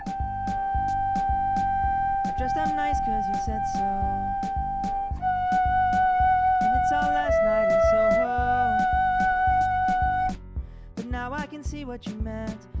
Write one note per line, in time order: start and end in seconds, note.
0.00 5.17 G5
5.19 7.23 F#5
7.23 8.24 E5
8.24 10.31 F#5